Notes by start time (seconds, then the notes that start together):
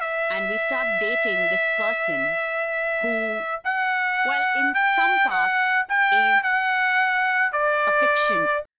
0.00 E5
3.64 F#5
4.74 G5
5.30 F#5
5.88 G5
6.43 F#5
7.52 D5